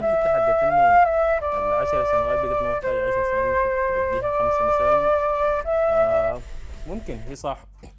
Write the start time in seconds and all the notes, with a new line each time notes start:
0.00 E5
0.70 F5
1.05 E5
1.40 D5
2.82 C5
4.21 D5
5.64 E5